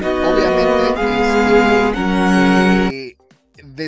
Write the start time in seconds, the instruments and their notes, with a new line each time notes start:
0.00 cello B3, viola D#4, violin F#4 D#5
0.49 viola A#3
0.95 cello G#3, viola B3, violin G#4 F5
1.93 cello F#3, viola C#4, violin A#4 F#5